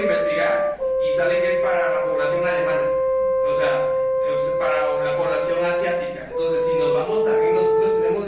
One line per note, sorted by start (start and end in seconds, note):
0.00 0.76 D5
0.79 6.29 C5
6.30 7.05 B4
7.05 8.18 A4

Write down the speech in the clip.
investigar y sale que es para la población alemana. O sea, para la población asiática. Entonces, si nos vamos también, nosotros tenemos